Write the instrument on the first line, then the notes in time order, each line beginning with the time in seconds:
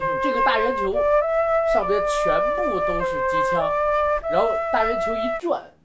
flute
0.00 C5
0.93 D5
1.21 E5
1.80 D5
2.99 C5
3.59 D5
4.22 E5